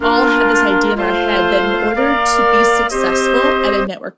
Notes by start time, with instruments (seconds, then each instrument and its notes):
0.00 bassoon A#3, clarinet D4, oboe F4, flute A#4
0.93 bassoon A3, clarinet F4, oboe C5, flute F5
1.95 bassoon A#3, clarinet A#4, oboe D5
2.89 bassoon C4, clarinet G4, oboe C5, flute D#5